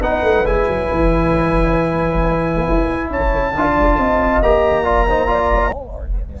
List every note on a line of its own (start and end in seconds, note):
0.00 0.22 B3
0.00 0.45 D#4
0.00 3.09 B4
0.00 0.45 F#5
0.22 0.44 A3
0.44 0.66 G#3
0.44 3.54 E4
0.44 3.10 G#5
0.67 0.89 F#3
0.91 2.67 E3
2.68 3.10 E4
3.10 3.54 C#4
3.10 3.54 C#5
3.10 4.42 A5
3.55 3.97 D4
3.55 4.43 F4
3.55 3.98 D5
3.97 4.41 C4
3.97 4.84 D#5
4.42 5.72 A#3
4.42 4.84 G4
4.42 5.72 A#5
4.84 5.06 F4
4.84 5.06 D5
5.07 5.27 D#4
5.07 5.28 C5
5.27 5.71 F4
5.27 5.72 D5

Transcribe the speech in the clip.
great to be able to change your mind. And Yeah. you know, it's, you're not a fool if, if the idea didn't work out. You, you know, that, that's what all art is.